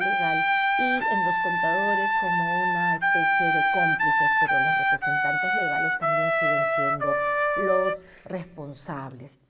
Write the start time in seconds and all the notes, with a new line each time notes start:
0.00 G5
1.00 A5
3.01 G5
3.99 A5
4.48 G5
5.00 F#5
6.00 E5
6.99 D5